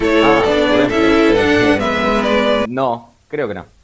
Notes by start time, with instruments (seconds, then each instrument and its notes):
0.00 cello A3, viola E4, violin A4 C#5
0.43 cello B3, viola D4, violin D5
0.69 violin G#4
0.87 cello C#4, viola E4, violin A4 E5
1.35 viola D4, cello D4, violin F#5
1.77 cello G#3, viola B3, violin B4 E5
2.23 violin D5